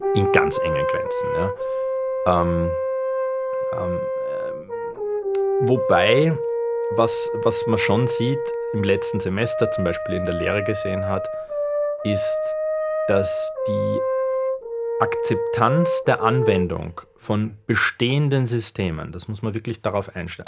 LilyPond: \new Staff \with { instrumentName = "horn" } { \time 4/4 \tempo 4 = 115 g'4 c''4 b'4 c''4~ | c''1~ | c''4 ais'8 gis'8 g'4 c''4 | ais'1~ |
ais'2 dis''2~ | dis''2 d''4 dis''4~ | dis''2 c''2 | ais'2 c''8. ais'16 a'4 | }